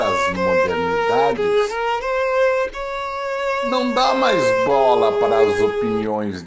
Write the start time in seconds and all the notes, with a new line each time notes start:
0.00 C#5
0.36 C5
0.68 A#4
1.36 G#4
1.69 A#4
2.01 C5
2.73 C#5
4.03 C5
4.69 G#4